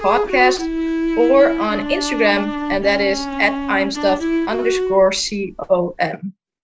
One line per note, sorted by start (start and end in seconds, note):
0.00 0.28 G#4
0.28 0.56 F#4
0.58 1.68 E4
1.68 2.81 D4
2.81 3.93 C#4
3.95 4.20 D4
4.20 4.48 E4
4.50 5.06 F#4